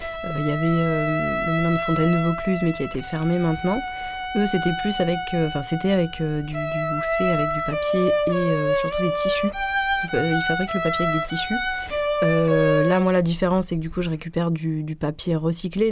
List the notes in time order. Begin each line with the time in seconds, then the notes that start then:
0.00 E5
2.97 F#5
6.53 E5
7.72 D5
8.31 C#5
8.91 D5
9.52 G5
10.08 F#5
10.67 E5
11.28 F#5
11.89 D5
12.48 C#5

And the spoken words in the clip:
Euh, Il y avait euh, le moulin de Fontaine de Vaucluse, mais qui a été fermé maintenant. Eux, c'était plus avec, enfin, c'était avec du, du housset, avec du papier et surtout des tissus. Ils fabriquent le papier avec des tissus. Euh, là, moi, la différence, c'est que du coup, je récupère du, du papier recyclé.